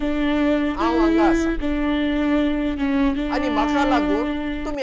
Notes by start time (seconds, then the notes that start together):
0.00 D4
0.79 E4
1.60 D4
2.77 C#4
3.15 D4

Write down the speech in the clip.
हांव हांगा आसा आनी म्हाका लागून तुमी